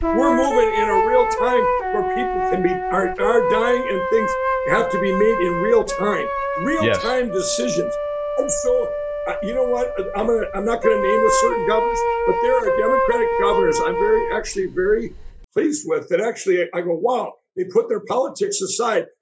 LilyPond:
\new Staff \with { instrumentName = "flute" } { \time 4/4 \tempo 4 = 133 e'4 a'2 b'4 | fis'2. b'4 | c''1~ | c''4 cis''2. |
d''1~ | d''1 | c''4. ais'2~ ais'8 | c''4 ais'2. | }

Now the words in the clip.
We're moving in a real time where people can be, are, are dying and things have to be made in real time, real yes. time decisions. And so, uh, you know what? I'm gonna, I'm not going to name the certain governors, but there are Democratic governors I'm very, actually very pleased with that actually I go, wow, they put their politics aside.